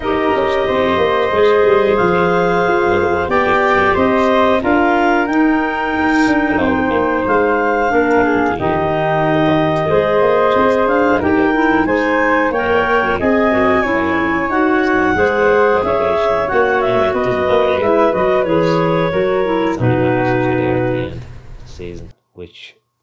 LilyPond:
<<
  \new Staff \with { instrumentName = "clarinet" } { \time 4/4 \tempo 4 = 91 dis''2. f''4~ | f''4 g''4 dis''4 f''4 | g''2. f''4~ | f''4 dis''2.~ |
dis''8 f''8 g''4 gis''4 g''4 | gis''2 fis''2 | e''4 fis''8 e''8 dis''4 e''8 dis''8 | cis''2 b'2 | }
  \new Staff \with { instrumentName = "flute" } { \time 4/4 ais'4 c''2.~ | c''4 d''4 c''4 ais'4~ | ais'2 c''2 | ais'8 gis'8 g'2 c''4~ |
c''4 ais'4 c''4 cis''4 | dis''4 cis''2 c''4 | cis''2 b'2~ | b'4 ais'4 fis'2 | }
  \new Staff \with { instrumentName = "clarinet" } { \time 4/4 g'2 gis'2~ | gis'4 g'2 f'4 | dis'1 | d'4 dis'2 gis'4~ |
gis'4 g'8 e'8 dis'4 ais'4 | gis'8 fis'8 e'4 fis'4 gis'4~ | gis'4 fis'2 e'8 fis'8 | gis'4 fis'8 e'8 dis'2 | }
  \new Staff \with { instrumentName = "tuba" } { \time 4/4 dis'8 cis'8 c'8 ais8 gis8 g8 f4 | f'4 b4 c'4 d'4 | dis'4. d'8 c'8 ais8 gis4 | ais4 dis2 gis8 ais8 |
c'8 d'8 dis'4 gis4 ais4 | c'4 cis'4 dis'4 gis4 | cis'4 ais4 b8 ais8 gis8 fis8 | e4 fis4 b,2 | }
>>